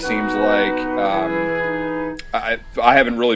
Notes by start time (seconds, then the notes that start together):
0.00 B2 D#4 F#4 B4
1.09 E3 E4 G#4
1.62 D#4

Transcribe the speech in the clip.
seems like um, I I haven't really